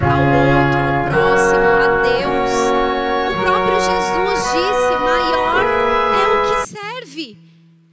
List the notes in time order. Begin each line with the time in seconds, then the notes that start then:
0.00 C#3 C#4 F4 G#4
1.11 F#3 A#3 C#4 F#4
2.19 A#3 C#4 F#4 C#5
3.33 F#3 F#4 A#4
4.42 B3 B4 D#5
5.55 A#3 G#4 E5
6.10 G#3